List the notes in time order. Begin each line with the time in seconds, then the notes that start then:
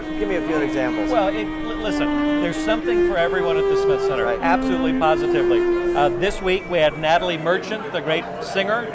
0.00 D#4
1.86 D4
2.50 D#4
2.82 F4
3.17 G4
4.40 C4
5.02 F4